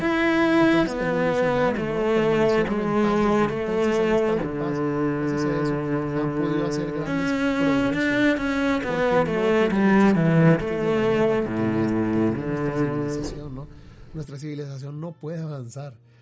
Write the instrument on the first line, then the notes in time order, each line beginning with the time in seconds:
cello
0.00 E4
0.86 B3
1.76 A3
2.68 G#3
3.49 A3
4.42 D3
7.06 C#4
7.93 D4
8.37 C#4
8.83 B3
9.26 A3
9.71 G3
10.15 E3
10.60 A3
11.45 A2
12.35 D3